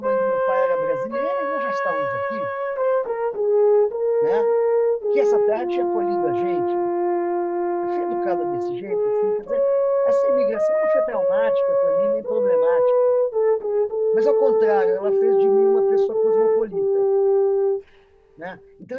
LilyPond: \new Staff \with { instrumentName = "horn" } { \time 4/4 \tempo 4 = 108 c''2 cis''2~ | cis''4 c''8 ais'8 gis'4 ais'4~ | ais'4 gis'4 f'2~ | f'1 |
gis'4 cis''2 dis''4 | cis''2 b'2 | a'8 gis'8 a'2 g'4~ | g'4 a'4 g'2 | }